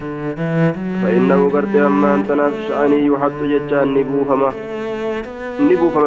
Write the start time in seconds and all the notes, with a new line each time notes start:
0.00 D3
0.36 E3
0.74 F#3
1.50 G3
2.25 A3
3.00 D3
4.50 A3
5.24 B3